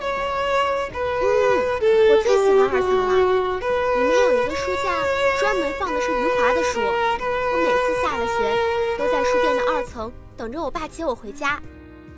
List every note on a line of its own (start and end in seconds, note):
0.00 0.90 C#5
0.93 1.80 B4
1.80 2.25 A4
2.27 2.72 G4
2.72 3.61 F#4
3.61 4.49 B4
4.49 5.83 C#5
5.86 6.73 B4
6.73 7.18 A#4
7.19 8.08 B4
8.09 8.98 A#4
8.98 9.88 B4